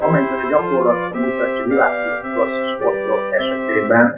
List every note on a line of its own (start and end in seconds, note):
0.00 0.57 C4
0.00 0.54 E4
0.00 0.54 G4
0.00 0.85 C5
0.55 1.13 F3
0.55 1.11 F4
0.55 0.83 A4
0.85 1.12 B4
0.85 1.13 D5
1.12 1.69 C4
1.12 3.91 G4
1.12 1.68 C5
1.12 1.69 E5
1.68 2.22 B3
1.68 2.24 D5
1.68 2.23 F5
2.22 2.79 C4
2.22 2.82 C5
2.22 2.79 E5
2.80 3.37 G3
2.80 3.36 B4
2.80 3.36 D5
3.36 3.91 C4
3.36 3.91 C5
3.36 3.91 E5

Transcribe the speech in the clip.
amennyire a gyakorlat mutatja világklasszis sportok esetében,